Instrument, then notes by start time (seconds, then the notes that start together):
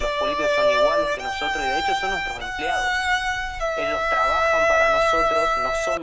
violin
0.00 D5
1.18 G5
2.41 F#5
3.59 E5